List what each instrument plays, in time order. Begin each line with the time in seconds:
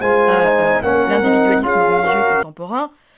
0.00 tuba G#3, trombone F4, horn C5, trumpet G#5
0.42 trombone D#4
0.82 tuba A#3, trombone C#4, horn A#4, trumpet F#5
1.21 tuba C4, trombone D#4
1.62 tuba C#4, trombone F4, horn G#4, trumpet F5
2.05 trombone F#4, horn A#4